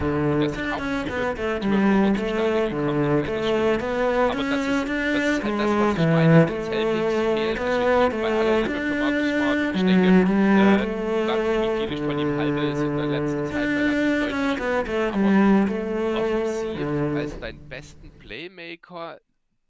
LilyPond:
\new Staff \with { instrumentName = "cello" } { \time 4/4 \tempo 4 = 111 d4 d'8 cis'8 b8 a8 g4 | a4 d4 a4 b4 | cis'4 d'4 gis4 e4 | a2 b4 a4 |
d'2 fis4 g4 | a2 d2~ | d4 d'4. cis'8 b8 a8 | g4 a2 d4 | }